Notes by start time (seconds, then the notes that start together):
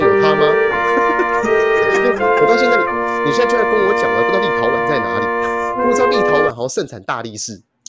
0.00 G3 G4 A#4 D5
0.35 A3
0.70 A#3 F4
1.43 A3 G4 D#5
1.82 G3
2.16 A3 F4 C5 F5
2.86 A#3 A#4 D5
5.75 B3 G#4 C5
6.13 D5